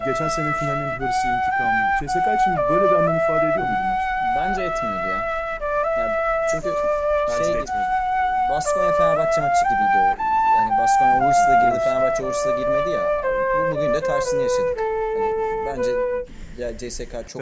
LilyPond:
\new Staff \with { instrumentName = "flute" } { \time 4/4 \tempo 4 = 118 e''2 fis''4 g''4 | fis''4 d''4 e''4 fis''4~ | fis''4 e''2 d''8 e''8~ | e''4 d''2 fis''4~ |
fis''4 d''4 e''8 f''8 g''4 | a''4 g''4 f''4 e''4 | d''2 c''4 d''8 c''8 | b'4 a'2 b'4 | }